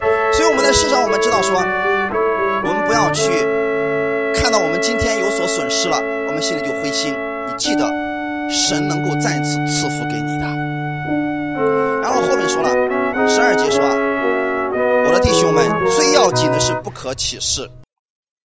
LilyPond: <<
  \new Staff \with { instrumentName = "trumpet" } { \time 4/4 \tempo 4 = 114 e''2 cis''4 d''4 | cis''4 d''4 e''2~ | e''1~ | e''2~ e''8 fis''4.~ |
fis''1~ | fis''2. cis''4 | dis''8 e''8 fis''4 e''2 | dis''4 cis''2 b'4 | }
  \new Staff \with { instrumentName = "horn" } { \time 4/4 cis''4 b'4 a'2~ | a'1~ | a'1~ | a'1~ |
a'1~ | a'2. fis'4~ | fis'4 gis'2 fis'4~ | fis'4 gis'4 fis'2 | }
  \new Staff \with { instrumentName = "trombone" } { \time 4/4 a'4 e'2 fis'4 | e'4 d'4 cis'2~ | cis'1~ | cis'2~ cis'8 d'4.~ |
d'1~ | d'2 c'4 cis'4 | b8 cis'8 dis'4 cis'2 | b4. ais16 gis16 ais4 dis'4 | }
  \new Staff \with { instrumentName = "tuba" } { \time 4/4 a4 gis4 a8 g8 fis8 g8 | a8 g8 fis8 d8 a2~ | a1~ | a2~ a8 d'4.~ |
d'8 d2.~ d8~ | d4 d'4 a4 ais4 | b4 c'4 cis'4 ais4 | b4 e4 fis4 b,4 | }
>>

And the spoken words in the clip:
所以我们在世上，我们知道说，我们不要去看到我们今天有所损失了，我们心里就灰心。你记得，神能够再次赐福给你的。然后后面说了，十二节说啊。我的弟兄们，最要紧的是不可起誓。